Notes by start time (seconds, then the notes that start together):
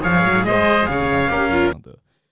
0.00 F3 G#4 C#5 F5
0.24 F#3
0.44 G#3 C5 D#5
0.86 C#3 C#5 F5
1.29 C#4 G4 A#4
1.52 F4